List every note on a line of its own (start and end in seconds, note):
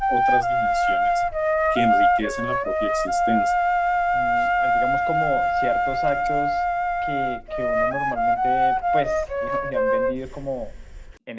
0.00 0.41 G5
0.41 1.31 F5
1.31 1.75 D#5
1.75 2.20 F5
2.21 2.64 C#5
2.64 3.06 D#5
3.06 7.43 F5
7.48 7.91 D#5
7.91 8.13 G#5
8.15 8.35 F5
8.35 8.80 F#5
8.80 9.03 F5
9.03 9.25 D#5
9.28 9.72 C#5
9.72 10.17 C5